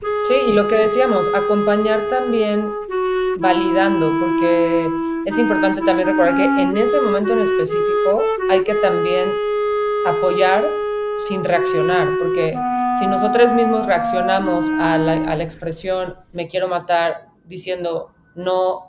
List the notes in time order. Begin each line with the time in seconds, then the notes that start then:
0.02 G#4
2.88 F#4
3.38 E4
5.28 D#4
5.78 E4
6.01 D#4
6.24 C#4
6.72 G#4
7.21 F#4
7.67 G#4
8.15 A4
8.38 F#4
8.64 G#4
11.52 F#4
12.50 B3
13.92 A#3
14.39 D#4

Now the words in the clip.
Sí, y lo que decíamos, acompañar también validando, porque es importante también recordar que en ese momento en específico hay que también apoyar sin reaccionar, porque si nosotros mismos reaccionamos a la, expresión me quiero matar diciendo no,